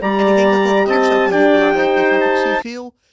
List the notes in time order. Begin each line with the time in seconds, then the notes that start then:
0.00 G3 G4 D5 A#5
0.85 C4 D#5 A5
1.30 D4 D5 G5
1.74 D#4 C5
2.20 A5